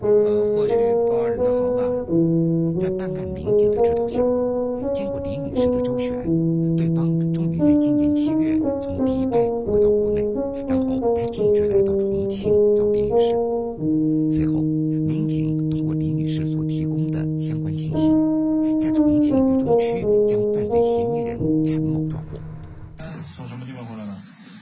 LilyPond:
\new Staff \with { instrumentName = "tuba" } { \time 4/4 \tempo 4 = 87 gis4 ais4 b4 e4 | fis4 gis8 ais8 b4 cis'4 | b4 e2 d'4 | dis'8 cis'8 c'8 ais8 gis4 cis'8 c'8 |
ais8 gis8 g4 gis4 ais4 | dis1~ | dis2 dis'4. d'8 | c'8 ais8 gis4 ais4 dis4 | }